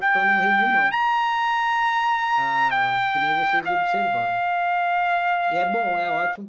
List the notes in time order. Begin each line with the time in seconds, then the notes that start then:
0.00 G5
0.91 A#5
2.70 G5
3.64 F5